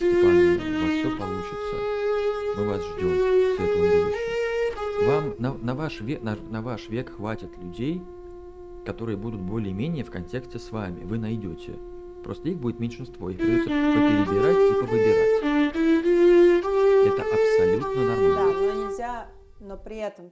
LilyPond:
\new Staff \with { instrumentName = "viola" } { \time 4/4 \tempo 4 = 101 f'4 dis'4 gis'2~ | gis'4 fis'4 gis'4 ais'4 | gis'4 f'2.~ | f'1~ |
f'1~ | f'2~ f'8 e'8 d'4 | g'4 a'4 d'8 e'8 f'4 | g'4 a'4 g'2 | }